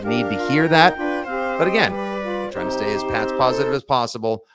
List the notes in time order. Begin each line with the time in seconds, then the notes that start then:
0.00 D4 G4 A#4 F5
0.34 F4
0.64 D#4 G5
0.94 D4 F4 B4
1.23 C4 G4 C5 F5
1.56 D#5
1.88 G3 B4 D5
2.21 F4
2.51 C3 D#4 G4 C5
3.16 C4
3.47 A4